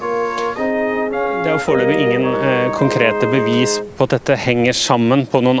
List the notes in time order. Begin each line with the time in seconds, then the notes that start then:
0.00 A#3 F4 A#4 C#5
0.54 C4 D#4 G#4 D#5
1.10 C#4 F5
1.66 G3 A#3 A#4 D#5
2.22 D#4 C#5
2.76 G#3 G#4 C5